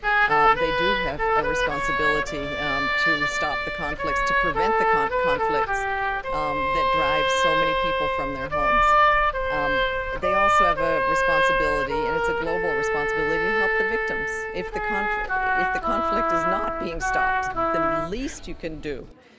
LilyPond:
\new Staff \with { instrumentName = "oboe" } { \time 4/4 \tempo 4 = 106 gis'8 a'8 b'4 a'8 b'8 cis''4 | d''2. cis''4 | a'4 b'8 a'8 g'4 c''4~ | c''2. d''4~ |
d''8 c''4. d''4 c''4~ | c''4 ais'4 a'2~ | a'2 gis'4 fis'4 | e'2 fis'4 e'4 | }